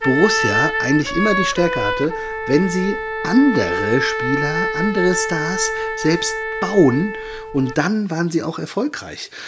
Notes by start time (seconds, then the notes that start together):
0.00 A4
1.05 C#5
1.55 B4
2.09 A4